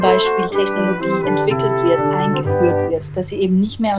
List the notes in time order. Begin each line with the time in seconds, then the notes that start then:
0.00 A3 E4 A4 C5
0.24 F#4
0.51 G3 D4 G4 B4
0.75 F3
0.97 E3 C4 G4 C5
1.22 D3 D4 B4
1.48 C3 E4 A4
1.95 D3 D4
2.22 F#4
2.31 C4
2.43 G2 B3 D4 G4